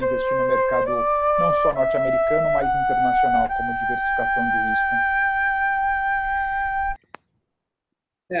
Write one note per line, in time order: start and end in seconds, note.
0.00 0.85 C5
0.85 1.72 D5
1.74 2.60 E5
2.60 3.47 F#5
3.48 6.96 G5